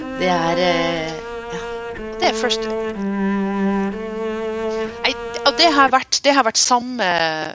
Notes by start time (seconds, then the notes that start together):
0.00 C4
0.97 A#3
1.97 A3
2.94 G3
3.92 A3
4.89 A#3